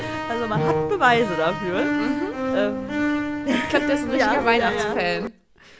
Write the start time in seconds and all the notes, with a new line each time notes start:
0.00 D#4
0.54 D#3
1.16 D#4
1.73 D4
2.32 C4
2.88 D4
3.46 D#4
3.78 D4
4.06 C4
4.39 A#3
4.64 G#3